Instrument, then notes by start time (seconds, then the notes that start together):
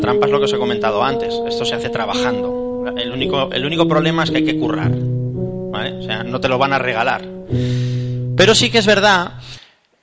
tuba
0.00 G#3
1.07 A#3
2.12 B3
3.21 F#3
3.73 E3
4.27 D#3
4.82 B2
5.35 F#3
7.50 B2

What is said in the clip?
trampa es lo que os he comentado antes, esto se hace trabajando. El único, el único problema es que hay que currar. ¿vale? O sea, no te lo van a regalar. Pero sí que es verdad